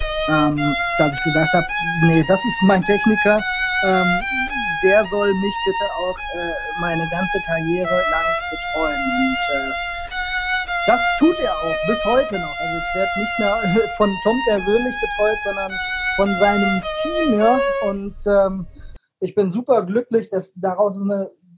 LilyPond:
\new Staff \with { instrumentName = "violin" } { \time 4/4 \tempo 4 = 107 dis''4 f''4 fis''4 gis''4 | ais''4 gis''4 fis''4 f''8 g''8 | gis''4 ais''2 gis''4~ | gis''2 e''4 f''4~ |
f''2 fis''4 f''4 | dis''2 f''2~ | f''4 ais''4 gis''2 | fis''4 f''4 dis''4 cis''4 | }